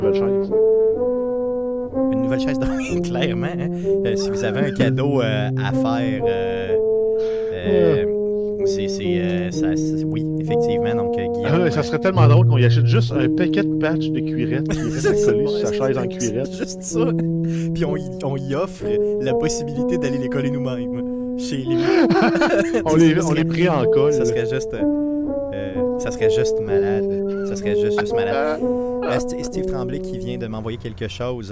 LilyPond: \new Staff \with { instrumentName = "tuba" } { \time 4/4 \tempo 4 = 63 g8 a8 b4 c'4 f4 | g4 c4 c'8 ais8 a4 | gis4 g8 f8 dis4 ais4~ | ais8. ais,4 dis2 gis16~ |
gis8. fis4 e4 fis4 gis16~ | gis16 ais8 b2 e'4~ e'16 | e4 a4 d'8 cis'8 b8 a8 | g4 gis8 ais8 b4 fis4 | }